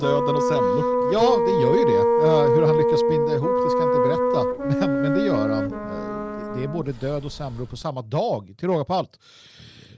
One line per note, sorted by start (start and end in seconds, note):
0.00 1.13 B3
1.17 3.40 A#3
3.40 4.53 B3
4.57 5.69 C#4
5.69 6.82 G#3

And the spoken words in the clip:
döden och semlor. Ja, det gör ju det. Eh, hur han lyckas binda ihop det ska jag inte berätta. Men, men det gör han. Eh, det, det är både död och semlor på samma dag, till råga på allt.